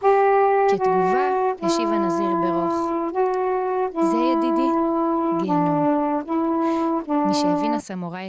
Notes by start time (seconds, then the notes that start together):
0.01 G4
0.76 F#4
1.58 E4
3.11 F#4
3.91 E4
5.45 D4
6.24 E4
7.04 D4